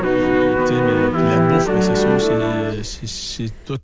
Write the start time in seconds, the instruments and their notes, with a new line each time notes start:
0.00 cello B2, viola D#4, trumpet F#4, flute B4
0.56 cello D#3, viola B3
1.11 cello E3, trumpet E4, flute G4
1.65 cello F#3, viola A3, trumpet D4, flute F#4
1.96 cello G3
2.21 cello A3, flute E4